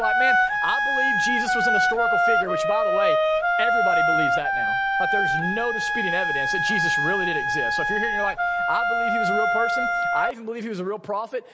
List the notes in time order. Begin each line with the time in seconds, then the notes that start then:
0.00 F#5
0.48 G#5
1.45 F#5
1.95 F5
2.45 D#5
3.41 F5
4.42 G5
5.40 G#5
8.36 F5